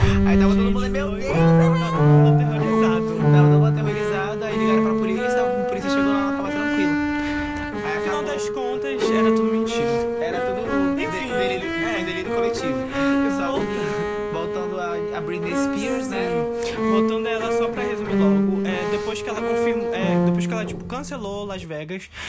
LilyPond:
\new Staff \with { instrumentName = "double bass" } { \time 4/4 \tempo 4 = 93 g2 e4 d4 | a4 d4 gis4 a4 | b4 cis'4 d'2 | gis2 a4 ais4 |
b8 cis'8 dis'8 b8 e'4 ais8 c'8 | cis'4 gis2. | cis'8 c'8 ais4 a4 ais8 gis8 | g4 gis4 ais4 f4 | }